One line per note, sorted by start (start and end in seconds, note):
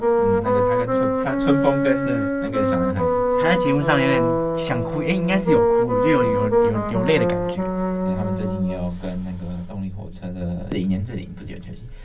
0.00 0.42 A#3
0.43 0.85 B3
0.85 1.26 C4
1.26 2.51 C#4
2.51 2.93 C4
2.96 3.78 B3
3.78 5.44 E3
5.44 5.86 A#3
5.86 6.49 B3
6.50 6.71 A#3
6.72 6.93 G#3
6.93 7.13 F#3
7.13 7.55 F3
7.55 8.81 F#3